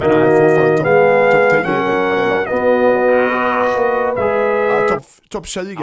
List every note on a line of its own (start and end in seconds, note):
0.00 0.85 D#3
0.00 0.81 A#3
0.00 0.81 F#4
0.00 0.84 D#5
0.81 1.65 G#3
0.81 1.63 B3
0.81 1.64 G#4
0.81 1.64 F5
1.63 2.48 F#3
1.63 2.46 C#4
1.63 2.48 A#4
1.63 2.45 F#5
2.45 3.31 B3
2.45 3.32 F#4
2.45 4.12 D#5
2.51 3.75 B3
3.32 4.15 F#4
3.32 4.99 B4
3.75 4.17 A#3
4.15 4.99 G#3
4.15 4.99 G#4
4.15 4.99 E5